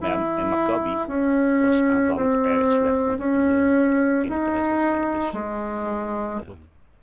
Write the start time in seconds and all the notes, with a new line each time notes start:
0.00 E4
1.08 C#4
2.16 C4
3.18 C#4
4.29 D#4
5.33 G#3